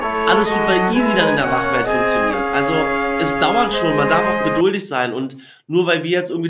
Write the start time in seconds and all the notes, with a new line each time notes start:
0.00 A3 E4 A4 C#5
0.44 G#3 F#4 D#5
0.71 F#3
0.92 G#3 E4 B4 G#5
1.18 D#4
1.39 A#3 C#4 C#5 F#5
1.84 C4 G#4 D#5 G#5
2.29 C#4 C#5 F5
3.68 G#3 C5 D#5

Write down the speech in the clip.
alles super easy dann in der Wachwelt funktioniert. Also es dauert schon, man darf auch geduldig sein und nur weil wir jetzt irgendwie